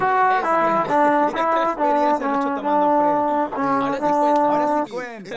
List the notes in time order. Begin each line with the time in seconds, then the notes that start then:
0.00 F#4
0.43 E4
0.88 D4
1.33 E4
1.77 D4
2.20 C#4
2.61 D4
3.55 C#4
3.99 D4